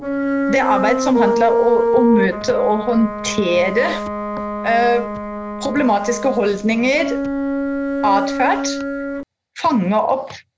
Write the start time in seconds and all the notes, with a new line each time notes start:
0.00 C#4
0.58 C4
1.13 A#3
2.30 G#3
6.93 C#4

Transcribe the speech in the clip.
det arbeid som handler om å, møte og håndtere eh, problematiske holdninger, atferd. Fange opp